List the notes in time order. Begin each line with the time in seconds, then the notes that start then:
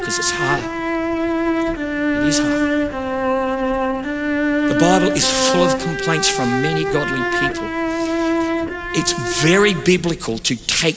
0.00 F4
0.59 E4
1.75 D4
2.91 C4
4.03 D4
5.21 C4
5.78 G4
6.93 F4
7.52 E4
8.68 F4